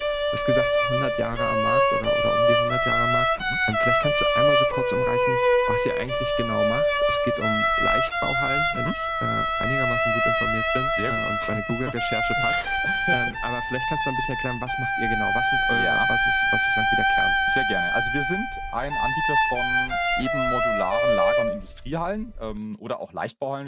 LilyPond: \new Staff \with { instrumentName = "violin" } { \time 4/4 \tempo 4 = 89 d''2 cis''4 d''4 | e''4 fis''8 e''8 d''4 b'4~ | b'4 d''2 e''4 | f''4 e''2.~ |
e''4.~ e''16 f''4 g''4 a''16~ | a''4.~ a''16 g''2~ g''16~ | g''1 | a''4 g''8 f''8 e''4 d''4 | }